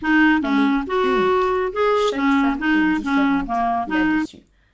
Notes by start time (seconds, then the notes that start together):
0.02 D#4
0.41 C#4
0.86 F#4
1.72 G#4
2.14 C#4
2.58 D#4
3.02 C#4
3.45 A#3
3.87 D#4